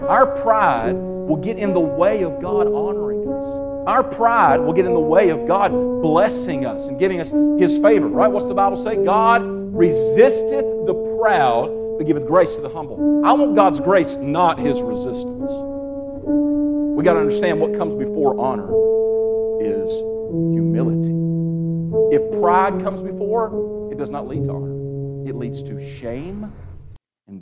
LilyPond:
\new Staff \with { instrumentName = "tuba" } { \time 4/4 \tempo 4 = 74 cis'4 fis4 cis'4 gis4 | cis'4. b8 ais4 b4 | cis'4 d'4 b4 g4 | a1 |
d'4 cis'4 b4 cis'4 | d'4 gis2 a4~ | a4 e2 a8 gis8 | fis4 gis4 cis2 | }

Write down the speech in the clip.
our pride will get in the way of God honoring us. Our pride will get in the way of God blessing us and giving us his favor, right? What's the Bible say? God resisteth the proud, but giveth grace to the humble. I want God's grace, not his resistance. We got to understand what comes before honor is humility. If pride comes before, it does not lead to honor. It leads to shame and